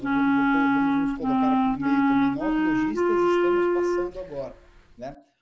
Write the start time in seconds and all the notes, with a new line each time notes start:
0.00 C#4
1.19 C4
1.77 C#4
2.36 D#4
2.93 F4